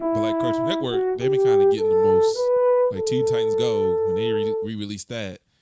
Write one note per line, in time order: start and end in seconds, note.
0.00 0.88 E4
0.90 1.19 F#4
1.20 1.77 G4
1.77 2.35 A4
2.35 2.94 B4
2.95 4.71 A4